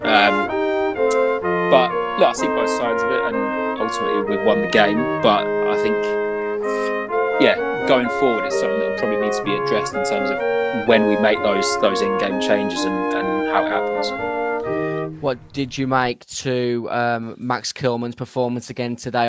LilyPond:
<<
  \new Staff \with { instrumentName = "trumpet" } { \time 4/4 \tempo 4 = 127 f''4 g''4 f''4 dis''4 | cis''4 c''4 ais'4 c''4 | cis''4 dis''4. cis''8 c''4~ | c''2 dis''4 f''4 |
fis''4 f''4 dis''2 | cis''4 f''4 g''4 gis''4 | f''4 cis''4 gis''2 | g''4 f''2 dis''4 | }
  \new Staff \with { instrumentName = "horn" } { \time 4/4 ais'8 gis'8 g'4 c''4 a'4 | ais'4 a'4 ais'4. a'8 | ais'2 gis'8 g'8 gis'4~ | gis'2. c''4 |
ais'4 gis'8 cis''4. c''4 | gis'4 cis''2 c''4 | gis'4 ais'4 gis'4 ais'4~ | ais'4 c''4 ais'2 | }
  \new Staff \with { instrumentName = "trombone" } { \time 4/4 g'8 f'8 dis'4 c'4 f'4~ | f'4 dis'4 f'4 dis'4 | f'4 ais4 dis'2~ | dis'2 c'4 f'8 dis'8 |
cis'8 dis'8 f'4 ais'4 gis'8 fis'8 | f'4 gis'4 ais'4 dis'4 | f'2 dis'4 f'4~ | f'8 dis'4 d'16 c'16 d'4 g'4 | }
  \new Staff \with { instrumentName = "tuba" } { \time 4/4 d'4 dis'4 a4 f4 | ais4 c'4 cis'4 c'4 | ais8 gis8 g8 f8 dis4 gis4~ | gis2. a4 |
ais8 c'8 cis'4 g4 gis4 | cis4 cis'8 c'8 ais4 gis4 | cis'4 ais4 c'4 d'4 | dis'4 gis4 ais4 dis4 | }
>>